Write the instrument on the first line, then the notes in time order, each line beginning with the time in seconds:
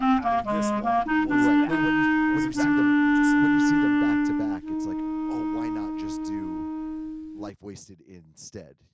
clarinet
0.00 C4
0.22 A#3
0.44 G#3
0.83 A#3
1.05 D#4
1.26 D4
1.67 D#4
2.54 D4
4.59 D#4